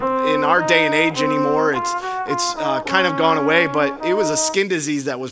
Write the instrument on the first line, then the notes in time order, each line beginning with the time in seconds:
trombone
0.00 C4
0.56 D#4
1.14 C4
1.74 F4
2.02 F#4
2.28 F4
2.56 D#4
2.87 C#4
3.99 D#4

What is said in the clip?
in our day and age anymore. It's it's uh, kind of gone away, but it was a skin disease that was